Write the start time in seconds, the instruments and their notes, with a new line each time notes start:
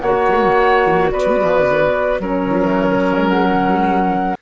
0.00 bassoon A#3, clarinet F#4, oboe C#5, flute F#5
1.10 bassoon B3, oboe B4, flute D5
2.19 bassoon F#3, clarinet C#4, oboe A#4, flute C#5
3.28 flute F#5